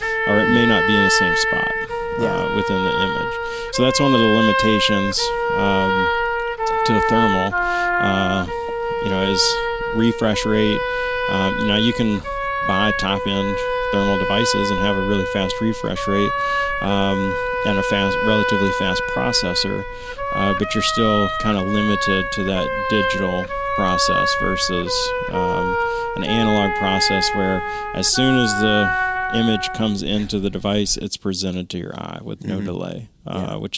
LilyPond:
\new Staff \with { instrumentName = "oboe" } { \time 4/4 \tempo 4 = 64 a'2 ais'2 | c''4. ais'4. a'4 | f'4 ais'2 b'4~ | b'4 cis''4 b'2~ |
b'4 cis''4 b'2~ | b'4. cis''8 dis''4 cis''4 | c''4 cis''4. b'8 ais'4 | gis'2 fis'2 | }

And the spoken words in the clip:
or it may not be in the same spot Yeah. uh, within the image. So that's one of the limitations. Um, to thermal, uh, you know, is refresh rate. Um, you know, you can buy top end thermal devices and have a really fast refresh rate um, and a fast, relatively fast processor, uh, but you're still kind of limited to that digital process versus um, an analog process where as soon as the image comes into the device, it's presented to your eye with no delay, uh, which